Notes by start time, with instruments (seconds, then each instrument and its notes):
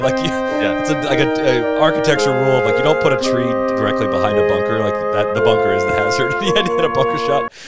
0.00 tuba C4, trombone C5, horn D#5, trumpet G5
0.51 tuba D4
1.08 tuba D#4, trombone A#4
1.61 horn D5
2.12 tuba G#3, trombone G#4, horn C5, trumpet F5
2.67 tuba A#3
3.19 tuba C4, trombone G4, trumpet D#5
4.28 tuba G#3, trombone G#4
5.34 tuba A3, trombone F4, trumpet F5
6.44 tuba A#3, horn A#4, trumpet C#5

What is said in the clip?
Like, you, Yeah. it's a like a, a architecture rule of like you don't put a tree directly behind a bunker. Like that, the bunker is the hazard. And he had to hit a bunker shot